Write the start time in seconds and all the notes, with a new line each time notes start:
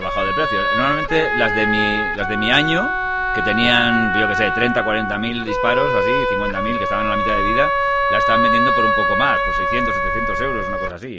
0.00 C#5
1.08 G#4
2.19 F#4
5.47 B4
6.54 C#5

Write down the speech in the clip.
bajado de precio. Normalmente las de mi, las de mi año, que tenían, yo que sé, 30, 40 mil disparos así, 50 mil que estaban a la mitad de vida, la estaban vendiendo por un poco más, por 600, 700 euros, una cosa así.